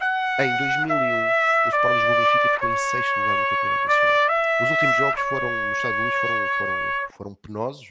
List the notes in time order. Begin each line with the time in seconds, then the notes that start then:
0.00 F#5
0.88 E5
1.72 D5
2.60 C#5
3.87 D5
4.28 E5
5.16 C#5